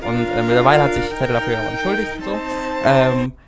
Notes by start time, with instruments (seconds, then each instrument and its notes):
0.00 cello D4, viola F4, violin A#4 F5
1.10 cello D#4, viola D#4, violin G5
2.19 cello C4, violin C5 A5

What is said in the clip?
Und äh, mittlerweile hat sich Vettel dafür auch entschuldigt und so. Ähm,